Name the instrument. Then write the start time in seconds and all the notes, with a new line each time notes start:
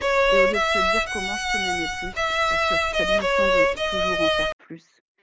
violin
0.01 C#5
0.53 E5
1.06 F#5
2.16 E5
2.93 D#5
3.21 C#5
3.76 D#5